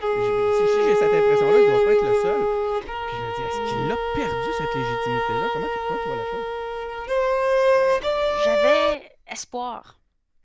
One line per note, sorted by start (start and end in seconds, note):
0.00 2.81 G#4
2.87 7.07 A#4
7.07 8.01 C5
8.02 8.94 D5